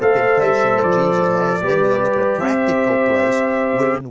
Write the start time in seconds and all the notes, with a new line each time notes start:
0.00 A3 A4 C5 F5
0.40 G3 E5
0.82 F3 D5
1.60 G3 G4 B4
2.40 C4 C5 E5